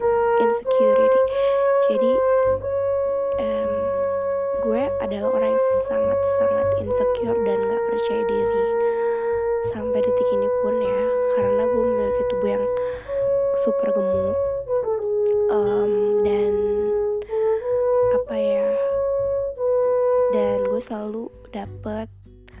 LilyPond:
\new Staff \with { instrumentName = "horn" } { \time 4/4 \tempo 4 = 92 ais'4 c''4 cis''4 c''4 | cis''1 | c''4 cis''4. b'8 ais'4~ | ais'2. b'4~ |
b'1 | cis''2~ cis''8 b'16 a'16 gis'4~ | gis'2~ gis'8 a'8 b'4 | cis''2 b'2 | }